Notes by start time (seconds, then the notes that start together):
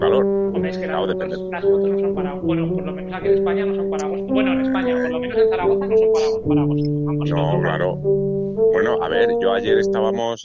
0.00 G3
0.54 F#3
1.61 G3
2.15 F#3
2.42 E3
2.68 F#3
3.23 G3
4.28 C4
4.82 B3
5.33 A3
5.62 G3
5.88 A3
6.45 D3
7.50 F#3
8.03 G3
8.55 A3
9.11 A#3
9.66 G3